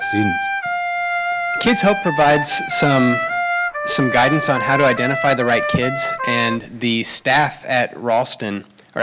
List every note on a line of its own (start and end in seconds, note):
0.00 0.62 G5
0.62 1.65 F5
1.65 2.04 G5
2.04 2.45 A5
2.49 2.69 G5
2.69 2.90 F5
2.90 3.29 E5
3.29 3.70 F5
3.73 4.54 D5
4.54 4.96 C5
4.96 5.37 E5
5.38 5.80 D5
5.81 6.18 E5
6.18 6.60 C5